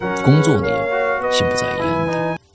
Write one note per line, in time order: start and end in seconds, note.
0.00 0.30 F#3
0.00 0.90 C#4
0.00 0.29 A#4
0.00 0.60 F#5
0.30 0.60 G#3
0.30 0.60 B4
0.61 1.18 A#3
0.61 1.20 C#5
0.61 1.22 F5
0.90 1.79 F#4
1.18 1.78 B3
1.18 2.37 B4
1.18 1.81 D#5
1.79 2.37 E3
1.79 2.07 E4
1.79 2.37 G#5
2.07 2.37 D#4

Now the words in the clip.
工作呢也心不在焉的，